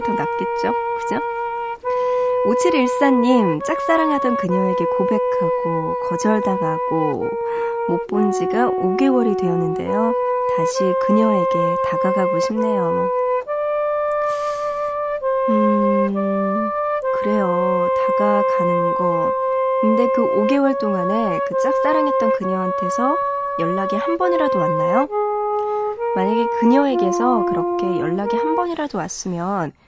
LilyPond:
\new Staff \with { instrumentName = "saxophone" } { \time 4/4 \tempo 4 = 67 ais'2 b'2 | cis''4 b'2. | ais'4 fis'2 b'4 | c''2 b'4 d''4~ |
d''4 c''4 d''4 c''4~ | c''2. cis''4 | c''4 cis''2 c''4 | gis'4 ais'4 f'4. ais'8 | }